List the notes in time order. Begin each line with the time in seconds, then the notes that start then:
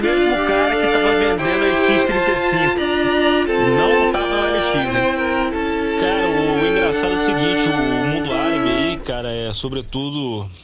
0.00 D4 F4 D5 F5
0.35 G4
0.70 A4
1.37 E4 G4 C5 G5
2.06 F4 A5
2.77 D4 D5 A#5
3.46 C4 A4 A5
4.12 A#3 D5 G5
4.83 C4 E4 C5
5.17 A#4
5.51 C#4 A4 A5
6.55 G5
6.91 D4 F#5
8.26 C#4 E4 E5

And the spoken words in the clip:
mesmo cara que tava vendendo a X35. Não tava no LX, hein? Cara, o, engraçado é o seguinte, o mundo árabe aí, cara, é sobretudo